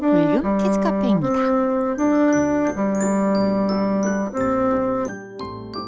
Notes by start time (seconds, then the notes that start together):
0.00 D4
0.43 G3
1.20 C4
1.96 D4
2.75 G3
4.32 C4